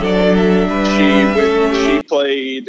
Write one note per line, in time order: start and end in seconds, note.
0.00 0.68 F#3
0.00 1.37 D4
0.00 0.67 A4
0.00 0.36 D5
0.36 2.01 E5
0.68 1.36 G3
0.68 1.36 B4
1.36 2.01 A3
1.36 2.01 C#4
1.36 1.69 A4
1.70 2.01 G4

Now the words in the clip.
Um, she went. She played